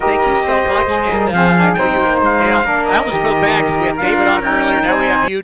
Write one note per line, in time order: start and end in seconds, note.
0.00 0.23 D#4
0.00 0.86 G4
0.00 0.44 A#4
0.00 1.31 D#5
0.23 0.42 C#4
0.42 0.64 C4
0.42 1.10 C5
0.67 0.86 A#3
0.86 1.08 G#3
0.86 1.30 G#4
1.10 1.31 G3
1.10 1.32 A#4
1.31 1.75 F3
1.31 1.55 C4
1.31 1.78 G#4
1.31 1.73 F5
1.55 1.76 D4
1.73 2.00 C4
1.73 2.63 D#4
1.73 2.64 C5
1.73 2.18 G5
2.00 2.21 A#3
2.21 2.64 G#3
2.21 2.85 F5
2.63 3.08 A#3
2.63 3.07 D4
2.63 4.85 A#4
2.85 3.95 D#5
3.08 4.00 D#3
3.08 3.96 G4
3.97 4.39 D4
3.97 4.41 F4
3.97 4.41 F5
4.39 4.83 C#4
4.39 5.28 D#4
4.39 4.87 G5
4.85 5.28 C4
4.85 5.28 C5
4.85 5.28 G#5